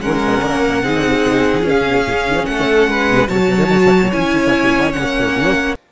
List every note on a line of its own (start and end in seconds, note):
0.00 0.41 G#3
0.00 0.84 C#4
0.00 0.83 A#4
0.00 1.65 F#5
0.42 0.83 A#3
0.83 1.62 C4
0.83 1.64 D#4
0.83 2.48 G#4
1.62 2.44 C#4
1.62 3.28 C#4
1.69 2.45 F5
2.45 2.87 A3
2.45 2.89 A4
2.45 3.27 F#5
2.87 3.28 G#3
2.87 3.29 B4
3.28 4.11 F#3
3.28 4.10 F#4
3.28 5.76 C#5
3.28 4.11 A5
4.12 4.95 C#4
4.12 4.92 E4
4.12 4.92 G#5
4.92 5.76 A#3
4.92 5.75 C#4
4.92 5.74 F#5